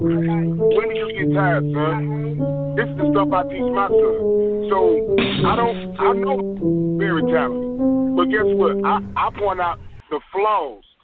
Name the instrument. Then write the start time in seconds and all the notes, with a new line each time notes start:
tuba
0.00 E3
0.58 A3
1.18 D3
2.38 C#4
2.99 D4
3.29 C#4
3.58 B3
3.89 A3
4.18 G#3
4.77 A3
5.07 G3
5.39 F#3
5.99 G3
6.61 E3
7.19 B3
7.78 C4
8.38 G3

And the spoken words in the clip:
Nobody. When do you get tired, son? This is the stuff I teach my son. So I don't I know very talented. But guess what? I, I point out the flaws